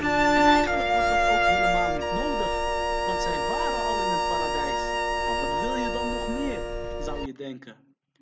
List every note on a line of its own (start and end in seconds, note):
0.00 0.66 D4
0.00 7.25 F4
0.00 7.26 D5
0.00 0.66 A5
0.66 7.25 A#3
0.66 1.98 F5
2.01 7.26 A#5